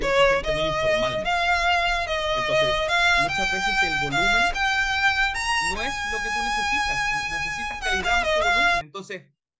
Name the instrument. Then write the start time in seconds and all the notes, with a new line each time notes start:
violin
0.01 C#5
0.43 D#5
1.24 F5
2.06 D#5
2.88 F5
3.28 G5
4.11 F5
4.54 G5
5.34 A#5
5.76 G#5
7.81 F#5
8.04 F5
8.23 D#5
8.42 F5